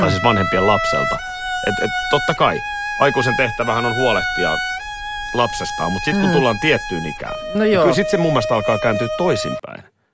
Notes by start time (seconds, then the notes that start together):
0.00 E5
1.18 F#5
2.41 G#5
3.61 F#5
4.79 G#5
7.25 D#5